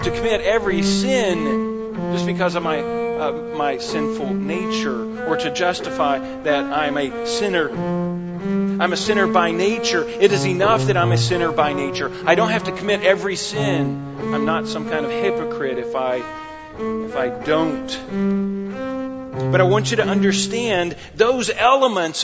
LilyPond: \new Staff \with { instrumentName = "double bass" } { \time 4/4 \tempo 4 = 93 ais4 g4 a4 f4 | ais2 a8 g8 a4 | b4 c'4 cis'8 c'8 ais4 | f4 g4 a4 ais4 |
cis8 c8 ais,8 ais8 fis4 f8 fis8 | gis4 cis4 a4 ais4~ | ais4 dis'4 a8 b8 c'4 | g4 c'4 c4 g4 | }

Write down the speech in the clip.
to commit every sin just because of my, uh, my sinful nature or to justify that I'm a sinner. I'm a sinner by nature. It is enough that I'm a sinner by nature. I don't have to commit every sin. I'm not some kind of hypocrite if I, if I don't but I want you to understand those elements